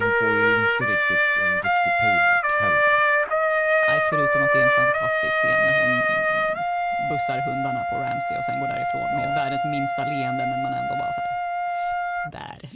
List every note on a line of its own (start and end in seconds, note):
0.00 0.80 A#4
0.80 1.62 D5
1.63 2.42 F5
2.42 3.25 D5
3.30 4.11 D#5
4.11 4.93 D5
4.93 6.55 D#5
6.55 12.30 F5